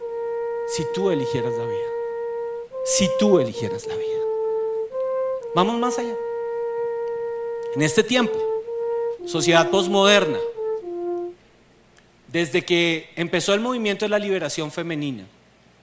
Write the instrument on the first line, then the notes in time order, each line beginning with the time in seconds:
horn
0.00 A#4
2.71 C5
3.53 A#4
3.82 A4
4.90 C5
5.41 A#4
8.14 A4
8.64 A#4
9.19 F4
10.03 A#4
10.54 A4
10.81 F4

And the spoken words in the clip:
si tú eligieras la vida, si tú eligieras la vida. Vamos más allá. En este tiempo, sociedad posmoderna, desde que empezó el movimiento de la liberación femenina,